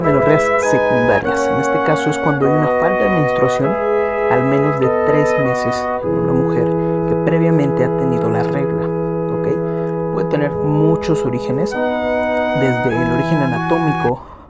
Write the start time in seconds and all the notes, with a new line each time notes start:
0.00 G#3 E4 B4 E5
0.62 D#4 G#5
1.21 A#3 C#4 C#5 F#5
2.41 B3 F#4 B4 D#5
3.62 G#3 G#4 E5
4.80 B3 A4 D#5
5.44 F#4
6.01 E3 G#4 E5
10.53 G#3
11.70 B3 D#4 F#5
12.89 E3 E4 G#5
13.53 F#4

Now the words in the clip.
amenorreas secundarias. En este caso es cuando hay una falta de menstruación al menos de tres meses en una mujer que previamente ha tenido la regla. ¿ok? Puede tener muchos orígenes, desde el origen anatómico